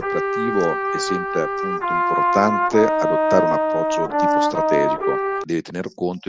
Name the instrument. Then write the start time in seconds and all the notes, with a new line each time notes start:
trombone
0.01 G4
1.81 F4
2.73 D#4
4.09 D4
4.53 D#4
5.00 G4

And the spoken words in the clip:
operativo è sempre appunto importante adottare un approccio di tipo strategico che deve tener conto